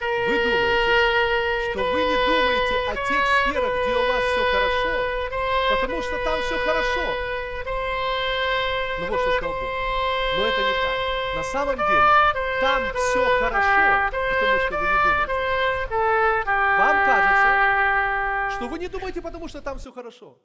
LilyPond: \new Staff \with { instrumentName = "oboe" } { \time 4/4 \tempo 4 = 102 ais'2. b'4~ | b'4 cis''4 b'2~ | b'4 c''4 b'2~ | b'4 c''2~ c''8 b'8 |
c''1 | d''4 c''4 b'4 g'4 | c''4 d''4 c''4 a'4 | g'1 | }